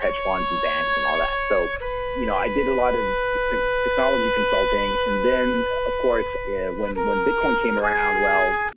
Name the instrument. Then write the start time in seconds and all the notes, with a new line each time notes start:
oboe
0.00 C#5
1.80 B4
6.95 A#4
7.82 G#4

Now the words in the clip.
hedge funds and banks and all that. So, you know, I did a lot of t- technology consulting, and then, of course, when when Bitcoin came around, well,